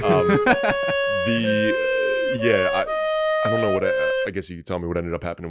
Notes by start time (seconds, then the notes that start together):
0.00 G#4
0.47 C#5
1.43 C5
2.39 C#5
2.85 D#5
3.81 C5